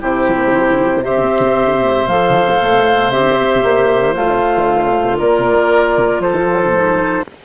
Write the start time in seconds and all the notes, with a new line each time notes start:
0.00 C3 E4 G4 C5
1.03 C4 G4 C5 E5
2.06 F3 A4 F5
2.60 A3
3.10 C4 G4 E5
3.62 A#3
4.14 A3 F4 F5
5.18 A#3 A#4 D5
6.19 F3 A4 C5
6.75 D#4